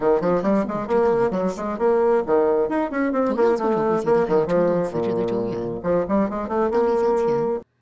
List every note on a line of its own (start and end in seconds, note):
0.00 0.20 D#3
0.20 0.42 F3
0.42 0.64 G3
0.68 0.87 G#3
0.87 1.30 A#3
1.30 1.53 F#3
1.57 1.78 G#3
1.78 2.23 A#3
2.26 2.69 D#3
2.69 2.91 D#4
2.91 3.12 C#4
3.12 3.34 C4
3.36 3.57 A#3
3.57 4.02 A3
4.05 4.27 A#3
4.27 4.46 D#3
4.46 4.91 F3
4.91 5.80 A#2
5.83 6.05 F3
6.08 6.29 G3
6.29 6.48 G#3
6.48 6.70 A3
6.70 7.60 A#3